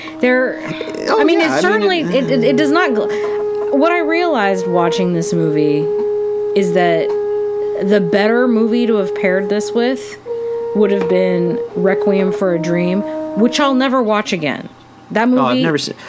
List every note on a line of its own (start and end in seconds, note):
0.00 2.19 D#4
2.19 4.38 G#4
4.39 5.12 A#4
5.12 10.24 G#4
10.25 11.71 A#4
11.71 12.42 G#4
12.42 13.89 D#4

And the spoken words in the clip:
there. Oh, I mean, yeah, I it mean, certainly it- it, it, it does not. gl- What I realized watching this movie is that the better movie to have paired this with would have been Requiem for a Dream, which I'll never watch again. That movie, Oh, I've never seen.